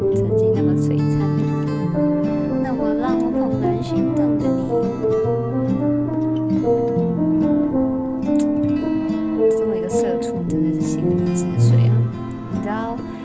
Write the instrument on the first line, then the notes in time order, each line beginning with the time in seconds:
tuba
0.00 G3
0.29 A3
0.55 D3
1.94 D4
2.49 C4
2.78 D4
3.04 E4
3.33 C4
3.63 F4
3.87 E4
4.13 D4
4.42 C4
4.69 A#3
5.01 A3
5.24 A#3
5.51 C4
5.78 D4
6.07 D#4
6.63 A#3
7.17 D#4
7.42 D4
7.72 C4
8.24 D4
8.82 D#4
9.37 A3
9.90 A#3
10.48 D#3
11.00 F3
11.54 A#2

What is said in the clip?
曾经那么璀璨的你，那么让我怦然心动的你。作为一个社畜，真的是心如止水啊！你知道